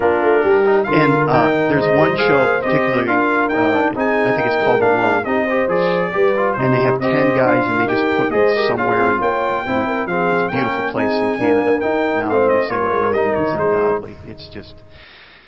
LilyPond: <<
  \new Staff \with { instrumentName = "trumpet" } { \time 4/4 \tempo 4 = 137 ais'2 f''4 g''4 | dis''4 f''4 dis''4 f''4 | g''4 gis''4 g''4 f''4 | dis''4 d''2 c''4 |
dis''4 f''4 g''4 dis''4 | f''4 g''2 f''4 | g''4 gis''2 g''4 | f''8 dis''8 cis''4 dis''8 cis''8 c''4 | }
  \new Staff \with { instrumentName = "horn" } { \time 4/4 f'4 g'4 ais'2 | c''2. ais'4~ | ais'4 gis'4 ais'4. gis'8 | g'8 c''4. b'4 g'4 |
c''4. ais'4. c''8 ais'8 | gis'4 cis''4 c''8 ais'8 gis'4 | ais'4 gis'4 ais'2 | c''4 ais'2 gis'4 | }
  \new Staff \with { instrumentName = "trombone" } { \time 4/4 d'4. dis'8 f'4 dis'4~ | dis'4 gis'4 g'4 f'4 | dis'8 d'8 dis'2 d'4 | dis'8 g'8 gis'4 g'8 f'8 dis'4 |
g'4 f'4 g'4 gis'8 g'8 | f'2 e'4 c'4 | cis'4 dis'4 ais4 dis'4 | c'4 f'4 dis'2 | }
  \new Staff \with { instrumentName = "tuba" } { \time 4/4 ais8 a8 g4 d4 dis4 | gis8 g8 gis8 ais8 c'4 d'4 | dis'4 c'4 ais8 gis8 ais4 | c'4 f4 g4 c4 |
c'4 d'4 dis'4 gis4 | cis'8 c'8 ais4 c'4 f4 | ais4 c'4 d'4 dis'4 | a4 ais8 gis8 g8 dis8 gis4 | }
>>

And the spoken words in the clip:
And uh, there's one show particularly, uh, it, I think it's called Alone. And they have ten guys, and they just put them somewhere in, in a. It's a beautiful place in Canada. Now I'm going to say what I really think it's ungodly. It's just,